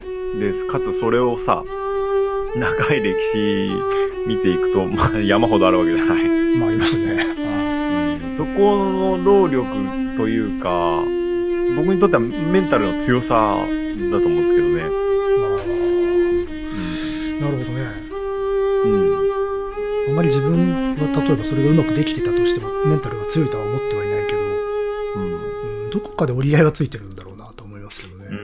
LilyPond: \new Staff \with { instrumentName = "viola" } { \time 4/4 \tempo 4 = 73 fis'2 g'4 a'4~ | a'8 g'8 fis'4 e'2~ | e'4 d'4 c'2~ | c'4 f'2 d'4 |
dis'4 f'4 g'4 f'4 | dis'2 g'2 | gis'4 c'8 cis'8 dis'4 f'8 g'8 | gis'1 | }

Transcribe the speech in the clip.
で、かつそれをさ、長い歴史見ていくと、まあ山ほどあるわけじゃない。まあ、ありますね。あうん、そこの労力というか、僕にとってはメンタルの強さだと思うんですけどね。あ。なるほどね。うん。うん。あまり自分は例えばそれがうまくできてたとしても、メンタルが強いとは思ってはいないけど、うん。うん、どこかで折り合いはついてるんだろうなと思いますけどね。